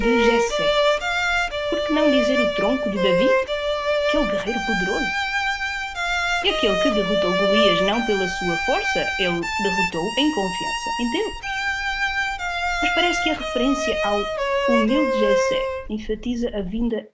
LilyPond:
\new Staff \with { instrumentName = "violin" } { \time 4/4 \tempo 4 = 121 ais'4 d''4 f''4 d''4~ | d''2 c''4 d''4~ | d''4 g''2. | f''4 dis''4 d''2 |
g''2. a''4 | ais''2. g''4~ | g''4 f''2 dis''4~ | dis''4 cis''4 c''2 | }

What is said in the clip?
de Jessé? Por que não dizer o tronco de Davi, aquele guerreiro poderoso? Aquele que derrotou Golias não pela sua força, ele derrotou em confiança em Deus. Mas parece que a referência ao humilde Jessé enfatiza a vinda